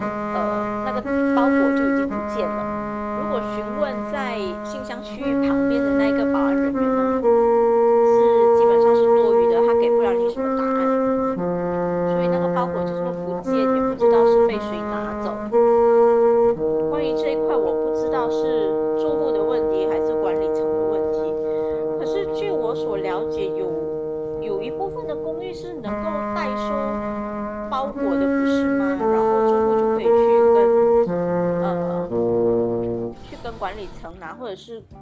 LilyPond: \new Staff \with { instrumentName = "bassoon" } { \time 4/4 \tempo 4 = 58 gis4 cis'4 gis2~ | gis4 cis'4. c'8 ais4~ | ais2 c'4 f4~ | f4 c'8 ais8 gis4 ais4 |
dis1~ | dis1~ | dis4 gis2 cis'4 | a4 ais4 f4 ais,4 | }